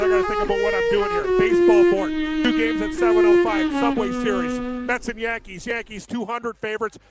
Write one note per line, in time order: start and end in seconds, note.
0.00 0.23 F#4
0.23 0.47 G#4
0.48 0.98 A#4
0.99 1.24 G#4
1.24 1.48 F#4
1.48 1.96 F4
1.96 2.95 D#4
2.97 3.47 F4
3.47 3.70 D#4
3.70 3.95 C#4
3.96 4.95 B3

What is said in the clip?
I got to think about what I'm doing here. Baseball board. Two games at 7:05. Subway Series. Mets and Yankees. Yankees 200 favorites.